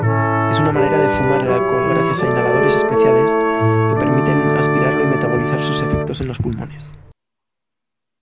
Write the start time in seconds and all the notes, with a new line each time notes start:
0.00 A2 C#4 E4 A4
0.73 G3 D4 G4 B4
1.45 F#3 E4 C#5
1.81 E3
2.15 F#3 A3 F#4 D5
2.53 G#3
2.88 A3 E4 C#5
3.59 A2
3.95 D3 F#4 D5